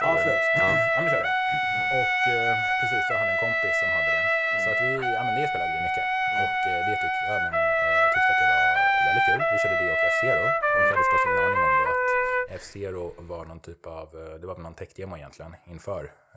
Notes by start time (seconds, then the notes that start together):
0.00 E5
1.23 F#5
3.10 E5
5.01 F#5
7.51 E5
8.14 F#5
8.75 G5
9.38 E5
10.61 D5
10.95 C5
11.25 B4
11.54 C5
11.85 B4